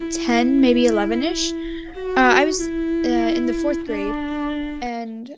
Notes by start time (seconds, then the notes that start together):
0.00 E4
1.94 F#4
2.58 E4
3.87 D4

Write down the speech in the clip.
10, maybe 11ish, uh, I was uh, in the 4th grade and